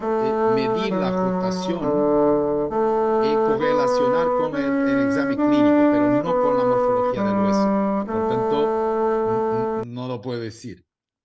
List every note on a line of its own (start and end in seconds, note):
0.00 0.89 A3
0.89 1.79 F#3
1.81 2.69 D3
2.69 3.59 A3
3.59 4.48 B3
4.51 5.36 C#4
5.36 6.24 D4
6.24 7.14 B3
7.15 8.05 G3
8.06 9.83 A3